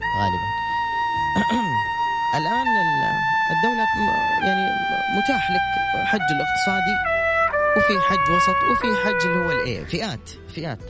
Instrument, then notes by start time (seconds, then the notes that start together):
trumpet
0.00 A#5
2.64 A5
4.40 G5
6.18 F#5
7.04 E5
7.52 D5
7.93 C#5
8.81 B4